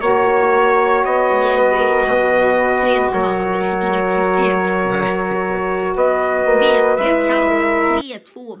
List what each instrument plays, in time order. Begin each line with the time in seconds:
0.00 bassoon A#3, saxophone F#4, trumpet C#5, flute C#5
1.04 bassoon B3, trumpet D#5
1.56 flute B4
1.79 flute A#4
2.07 bassoon B2, flute B4
3.12 bassoon F#3, flute A#4, trumpet C#5
5.95 bassoon B3, flute B4, trumpet D#5
6.45 bassoon A#3
6.96 bassoon G#3, saxophone E4, trumpet E5
7.49 flute A#4